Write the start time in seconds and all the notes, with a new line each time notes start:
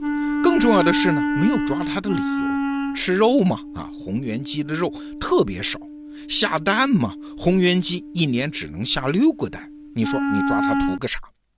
0.00 D4
2.05 C#4
2.98 D4
10.00 C#4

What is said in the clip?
更重要的是呢，没有抓它的理由，吃肉嘛啊！红原鸡的肉特别少，下蛋嘛，红原鸡一年只能下六个蛋，你说你抓它图个啥？